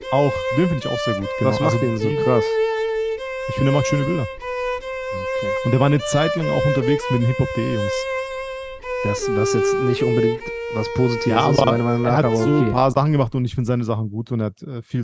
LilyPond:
\new Staff \with { instrumentName = "violin" } { \time 4/4 \tempo 4 = 150 c''2 d''4 c''4~ | c''4 a'2. | c''2. b'4 | c''2. d''4 |
c''4 a'8 b'8 c''2~ | c''2 b'4 g'4~ | g'4 a'4 ais'2~ | ais'2~ ais'8 a'8 f'4 | }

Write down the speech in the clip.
Auch, den finde ich auch sehr gut. Genau. Was macht Also ihn so krass? Ich finde, er macht schöne Bilder. Okay. Und der war eine Zeit lang auch unterwegs mit den Hip-Hop.de Jungs. Das, was jetzt nicht unbedingt was Positives Ja, ist, aber meiner Meinung er nach, hat aber so okay. ein paar Sachen gemacht und ich finde seine Sachen gut und er hat äh, viel